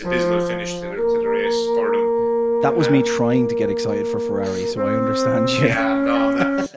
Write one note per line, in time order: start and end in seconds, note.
0.03 0.95 F3
0.95 4.75 A#3
4.75 5.71 C4
5.72 6.66 C#4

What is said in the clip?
abysmal finish to the to the race for them. That was me trying to get excited for Ferrari, so I understand you. Yeah, no, I'm not.